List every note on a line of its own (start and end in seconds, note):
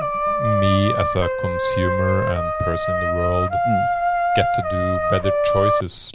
0.00 1.15 D5
1.21 2.33 C5
2.33 3.49 D#5
3.49 4.63 F5
4.63 5.21 D#5
5.22 5.80 D5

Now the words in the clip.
me as a consumer and person in the world Mm. get to do better choices